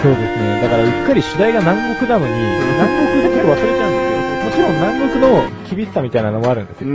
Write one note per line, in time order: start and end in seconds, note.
0.00 1.09 D4
0.00 1.13 F4
0.00 2.22 A#4
0.00 1.11 F5
1.11 3.29 D#4
1.11 2.22 D#4
1.11 2.21 G5
2.21 4.41 F4
2.21 4.95 C5
2.21 3.29 G#5
3.29 4.39 C4
3.29 5.47 G5
4.39 5.48 C3
4.39 5.49 E4
4.96 5.49 A#4